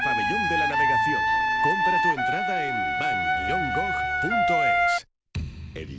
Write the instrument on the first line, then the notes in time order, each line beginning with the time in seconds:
trumpet
0.00 G#5
0.71 A5
2.17 F#5
4.30 F5